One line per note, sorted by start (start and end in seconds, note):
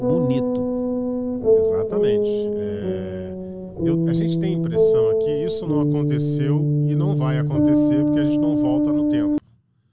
0.00 1.41 B3
1.43 1.89 A3
1.89 2.82 G#3
2.82 3.75 F#3
3.78 4.72 E3
4.72 5.65 A3
5.65 7.53 D3
7.53 9.38 D4